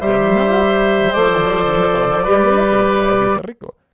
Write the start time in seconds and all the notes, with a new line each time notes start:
0.00 G3 G4 C5 E5
1.12 F3 A4 D5
2.24 G3 G4 B4